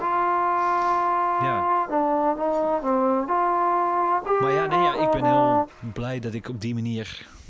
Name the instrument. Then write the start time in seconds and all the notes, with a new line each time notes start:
trombone
0.00 F4
1.89 D4
2.36 D#4
2.82 C4
3.27 F4
4.26 G4
4.70 F4
4.97 D#4
5.20 D4